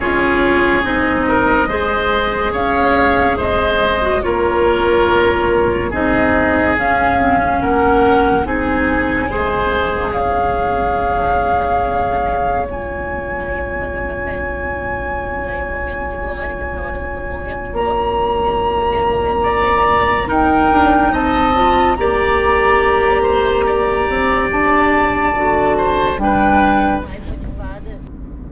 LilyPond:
<<
  \new Staff \with { instrumentName = "flute" } { \time 4/4 \tempo 4 = 71 cis''4 dis''2 f''4 | dis''4 cis''2 dis''4 | f''4 fis''4 gis''2 | f''2. gis''4~ |
gis''1~ | gis''4 ais''2. | g''4 a''4 ais''2~ | ais''4 a''2 g''4 | }
  \new Staff \with { instrumentName = "oboe" } { \time 4/4 gis'4. ais'8 c''4 cis''4 | c''4 ais'2 gis'4~ | gis'4 ais'4 gis'4 c''4 | cis''1~ |
cis''1~ | cis''2. d''4 | ais'4 dis''4 d''4. c''8 | d''2~ d''8 c''8 b'4 | }
  \new Staff \with { instrumentName = "clarinet" } { \time 4/4 f'4 dis'4 gis'2~ | gis'8. fis'16 f'2 dis'4 | cis'8 c'16 cis'4~ cis'16 dis'4 gis'4~ | gis'2. f'4~ |
f'1~ | f'1 | dis'4. f'8 g'2~ | g'2 fis'4 d'4 | }
  \new Staff \with { instrumentName = "bassoon" } { \time 4/4 cis'4 c'4 gis4 cis'4 | gis4 ais2 c'4 | cis'4 ais4 c'4 gis4 | cis'1~ |
cis'1~ | cis'4 ais2. | dis'8 d'8 c'4 ais2~ | ais8 c'8 d'4 d4 g4 | }
>>